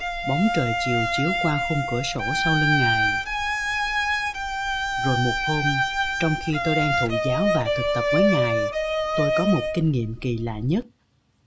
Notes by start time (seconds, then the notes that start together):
0.00 F5
2.18 G5
3.25 G#5
4.34 G5
6.54 F5
7.10 D#5
7.65 D5
8.72 D#5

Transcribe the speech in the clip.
bóng trời chiều chiếu qua khung cửa sổ sau lưng Ngài. Rồi một hôm, trong khi tôi đang thụ giáo và thực tập với Ngài, tôi có một kinh nghiệm kỳ lạ nhất.